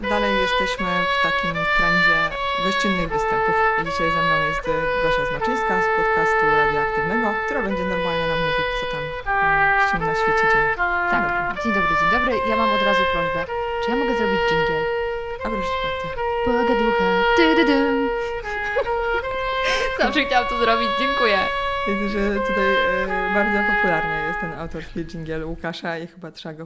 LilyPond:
\new Staff \with { instrumentName = "oboe" } { \time 4/4 \tempo 4 = 78 b'4 cis''4 d''4 cis''4 | a'4 cis''4 b'4 a'4~ | a'2 b'2 | g'4 a'4 f'4 d''4 |
c''4. ais'2~ ais'8 | c''4 ais'2. | gis'8 ais'8 c''4 cis''2~ | cis''4 c''4 gis'2 | }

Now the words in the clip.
Dalej jesteśmy w takim trendzie gościnnych występów. I dzisiaj ze mną jest e, Gosia Zmaczyńska z podcastu radioaktywnego, która będzie normalnie nam mówić, co tam e, się na świecie dzieje. Dzień tak. dobry. Dzień dobry, dzień dobry. Ja mam od razu prośbę. Czy ja mogę zrobić dżingiel? A proszę cię bardzo. Pogaducha, ty, ty, ty. Zawsze chciałam to zrobić, dziękuję. Widzę, że tutaj e, bardzo popularny jest ten autorski dżingiel Łukasza i chyba trzeba go